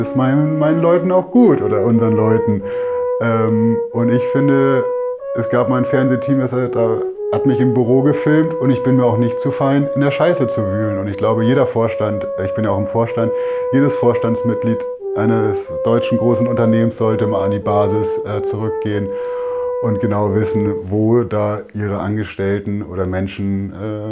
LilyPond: \new Staff \with { instrumentName = "horn" } { \time 4/4 \tempo 4 = 92 cis'2 fis'4 ais'4 | b'4 ais'4 b'2 | cis''2 fis'4 gis'4 | b'2. cis''4~ |
cis''4 b'4 cis''2 | b'2. g'4 | c''2 b'4 a'4 | g'8 a'8 b'2 a'4 | }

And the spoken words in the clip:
es meinen, meinen Leuten auch gut oder unseren Leuten. Ähm, und ich finde, es gab mal ein Fernsehteam, das hat, da hat mich im Büro gefilmt und ich bin mir auch nicht zu fein, in der Scheiße zu wühlen. Und ich glaube, jeder Vorstand, ich bin ja auch im Vorstand, jedes Vorstandsmitglied eines deutschen großen Unternehmens sollte mal an die Basis äh, zurückgehen und genau wissen, wo da ihre Angestellten oder Menschen, äh,